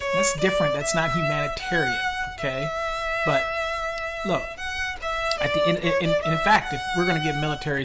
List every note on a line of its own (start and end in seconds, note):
0.00 0.37 C#5
0.38 0.78 D5
0.80 1.58 E5
1.58 2.37 F#5
2.37 4.57 E5
4.57 4.97 F#5
5.01 5.37 E5
5.37 5.77 D5
5.83 6.03 C#5
6.04 6.21 D5
6.21 6.61 E5
6.61 7.80 F#5